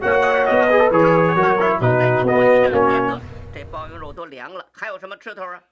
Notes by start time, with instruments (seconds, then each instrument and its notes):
0.00 tuba A#3, trombone F#4, horn C#5, trumpet F#5
0.45 tuba B3, trumpet D#5
0.66 trombone G#4, horn B4
0.79 trombone A4
0.91 tuba E3, trombone G#4, trumpet C#5
1.35 tuba F#3, trombone F#4, horn A#4
1.60 trombone E4
1.78 tuba B2, trombone D#4, horn F#4, trumpet B4
2.23 tuba B3, trombone B3, trumpet D#5
2.71 tuba A#3, trombone C#4, trumpet C#5